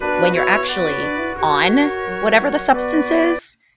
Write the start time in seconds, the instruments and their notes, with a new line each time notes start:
0.00 tuba B3, trombone D4, viola F#4, trumpet B4
0.34 trombone E4, trumpet C#5
0.66 trombone F#4, viola B4, trumpet D5
0.87 tuba C#4
1.01 tuba D4
1.16 tuba E4
1.37 tuba F#4, viola A#4, trumpet C#5
2.06 tuba F#3
2.70 tuba B3, viola B4, trumpet D5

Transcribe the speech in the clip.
When you're actually on whatever the substance is,